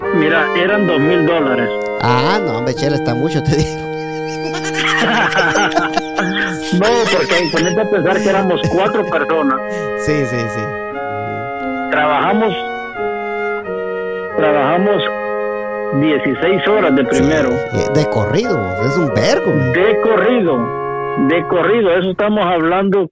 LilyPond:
<<
  \new Staff \with { instrumentName = "trumpet" } { \time 4/4 \tempo 4 = 88 d''4 dis''4 f''2 | g''1~ | g''2 ais''4 gis''4~ | gis''2 dis''2 |
f''2 fis''4 f''4 | dis''1 | f''4 fis''2 f''4 | dis''2 cis''2 | }
  \new Staff \with { instrumentName = "horn" } { \time 4/4 ais'8 a'8 g'4 c''4 ais'4~ | ais'1~ | ais'2. c''4~ | c''1 |
cis''1~ | cis''4 c''2. | cis''2 c''4 cis''4~ | cis''8 c''16 ais'16 c''4 gis'2 | }
  \new Staff \with { instrumentName = "trombone" } { \time 4/4 g'8 f'8 dis'2 d'4 | dis'1~ | dis'1~ | dis'2 gis'2~ |
gis'2 fis'4 gis'4 | ais'4 gis'2.~ | gis'4 ais'4 dis'4 cis'8 f'8 | ais'4 gis'8 fis'8 f'2 | }
  \new Staff \with { instrumentName = "tuba" } { \time 4/4 g4 c'8 ais8 gis4 ais4 | dis1 | dis'2 g4 gis4~ | gis1 |
cis'4 c'4 ais4 gis4 | fis4 gis2. | cis'8 c'8 ais4 gis4 ais8 gis8 | fis4 gis4 cis2 | }
>>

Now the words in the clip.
mira, eran dos mil dólares. Ah, no, hombre, chela, está mucho, te digo. No, porque ponete a pensar que éramos cuatro personas. Sí, sí, sí. Trabajamos, trabajamos 16 horas de primero. Sí, y De corrido, es un vergo, man. De corrido, de corrido. Eso estamos hablando